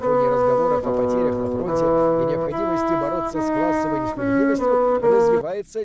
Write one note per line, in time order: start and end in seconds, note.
0.00 0.81 B3
0.81 1.64 B2
1.66 2.49 E3
2.50 3.33 E4
3.33 4.16 D#4
4.16 4.58 C#4
4.58 4.99 B3
5.01 5.41 A#3